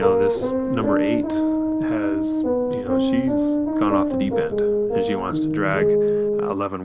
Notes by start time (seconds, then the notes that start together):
0.00 A#3
0.41 C4
0.83 D4
1.22 D#4
2.44 B3
2.87 C4
3.27 D4
3.66 D#4
3.89 D4
4.09 C4
4.30 A#3
4.50 G#3
4.89 A#3
5.29 D#3
5.74 G#3